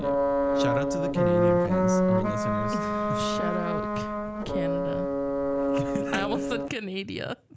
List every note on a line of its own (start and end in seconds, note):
0.00 1.11 C#3
1.14 1.68 F3
1.68 2.22 F#3
2.22 4.44 G#3
4.47 6.68 C#3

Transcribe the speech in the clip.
Yeah. Shout out to the Canadian fans, our listeners. Shout out Canada. I almost said Canada